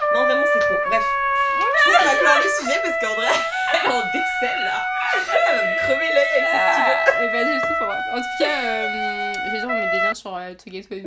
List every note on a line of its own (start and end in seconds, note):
0.00 0.84 D5
0.84 1.72 C#5
1.72 2.60 D5
2.64 3.51 E5
3.51 5.27 F#5
5.27 7.89 E5
7.89 9.66 F#5
9.68 10.12 E5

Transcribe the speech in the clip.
Non, vraiment, c'est trop. Bref. qu'on va clore le sujet parce qu'André, elle en décèle là. Elle va me crever l'œil avec ses stylos. Ah, et pas du tout, enfin bref. En tout cas, euh, j'ai dit, on met des liens sur euh, To Get with